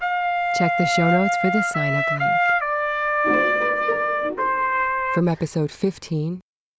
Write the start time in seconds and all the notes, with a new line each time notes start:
0.00 F5
1.74 E5
2.19 F5
2.60 D5
4.37 C5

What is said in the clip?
Check the show notes for the sign up link. From episode 15